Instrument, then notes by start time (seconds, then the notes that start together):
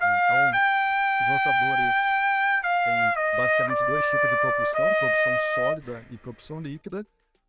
trumpet
0.00 F5
0.52 G5
2.63 F5
3.15 D#5
3.68 D5
4.74 D#5